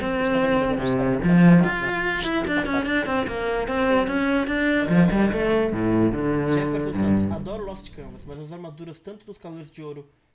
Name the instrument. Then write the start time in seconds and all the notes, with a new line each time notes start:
cello
0.00 C4
0.78 C3
1.23 F3
1.64 F4
2.24 E4
2.47 D4
2.65 C#4
2.85 D4
3.06 C4
3.27 A#3
3.67 C4
4.07 C#4
4.47 D4
4.88 F3
5.11 G3
5.32 A3
5.73 A2
6.12 D3
6.93 G2